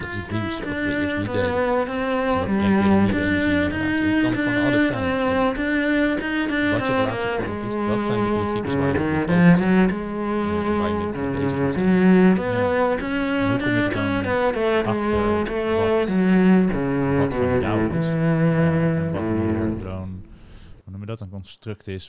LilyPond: \new Staff \with { instrumentName = "cello" } { \time 4/4 \tempo 4 = 97 f'8 e'8 d'4 b4 c'4 | g4 d'4 dis'4 d'4 | c'4 d'4 dis'8 d'8 c'8 ais8 | gis2 cis8 dis8 f8 fis8 |
gis2 cis4 fis4 | b4 cis'4 d'8 cis'8 b8 a8 | gis4 a4 fis4 cis4 | b,8 a,8 e2 a,4 | }